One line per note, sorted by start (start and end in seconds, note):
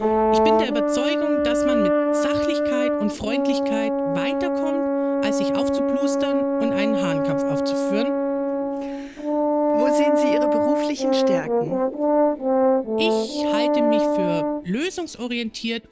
0.00 0.67 A3
0.67 3.19 D4
3.21 9.16 C#4
9.17 10.97 D4
10.97 11.43 C4
11.44 11.66 A#3
11.69 11.91 C4
11.92 12.38 D4
12.38 12.84 C4
12.84 13.28 A3
13.28 14.65 D4